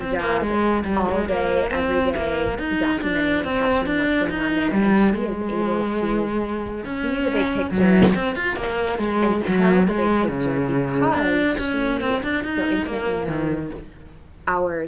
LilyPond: \new Staff \with { instrumentName = "cello" } { \time 4/4 \tempo 4 = 140 c'8 ais8 gis4 g8 gis8 ais4 | c'4 ais4 dis'4 d'4 | c'4 d'4 dis'4 g4 | gis1 |
cis'2 fis4 c'8 f'8 | ais4 gis4 fis4 gis4 | cis2 d'4 cis'4 | c'8 d'8 dis'4 ais4 dis4 | }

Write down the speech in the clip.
the job all day, every day, documenting and capturing what's going on there. And she is able to see the big picture and tell the big picture because she so intimately knows our